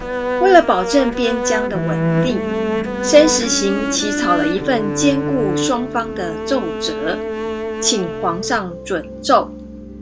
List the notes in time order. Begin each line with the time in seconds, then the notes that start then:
0.00 B3
0.60 A#3
1.13 B3
1.73 E3
2.29 A3
2.84 B3
3.43 C#4
3.99 D4
4.59 D3
5.72 A3